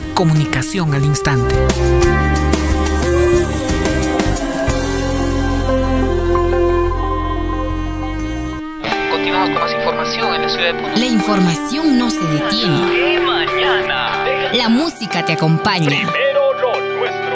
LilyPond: \new Staff \with { instrumentName = "viola" } { \time 4/4 \tempo 4 = 138 dis'2 g'2 | f'4 dis'2 f'4 | dis'2 cis'2~ | cis'4 c'4 f'2 |
dis'1~ | dis'4 d'4 ais2~ | ais4 dis'4. d'8 dis'4~ | dis'4 f'2 fis'4 | }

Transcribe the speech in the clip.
Comunicación al instante. La información no se detiene. La música te acompaña.